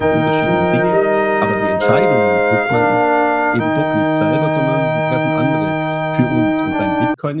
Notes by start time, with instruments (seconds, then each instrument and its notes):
0.00 tuba D#3, trombone D#4, horn A#4, trumpet G5
0.46 tuba F3
0.90 tuba G3, trumpet D#5
1.78 tuba G#3, horn C5, trumpet F5
2.67 tuba A#3, trombone D4, horn A#4
3.57 tuba D#3, trombone D#4, trumpet G5
6.27 tuba D#4
6.72 trombone D4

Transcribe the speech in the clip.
die unterschiedlichen Dinge, aber die Entscheidungen trifft man eben doch nicht selber, sondern die treffen andere für uns. Und beim Bitcoin